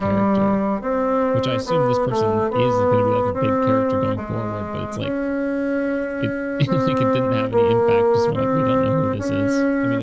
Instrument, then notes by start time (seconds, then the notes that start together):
bassoon
0.00 G3
0.81 C4
1.66 B3
2.10 A3
2.50 B3
3.33 C4
4.16 G#3
5.00 C#4
6.66 C4
7.52 A#3
8.33 C4
9.17 C#4